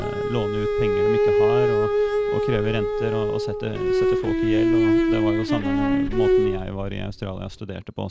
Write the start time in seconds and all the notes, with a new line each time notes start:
0.00 G#4
3.75 F#4
4.24 E4
5.48 D4
5.61 C#4
6.12 F#4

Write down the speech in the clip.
låner ut penger de ikke har, og, og krever renter og, og setter, setter, folk i gjeld. og Det var jo samme måten jeg var i Australia og studerte på.